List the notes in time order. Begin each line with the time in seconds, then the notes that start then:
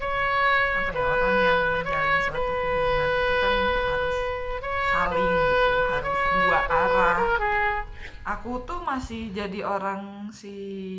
0.00 C#5
0.94 B4
1.84 C#5
2.33 B4
4.62 C#5
5.10 B4
6.03 C#5
6.69 B4
7.17 A#4
7.39 G#4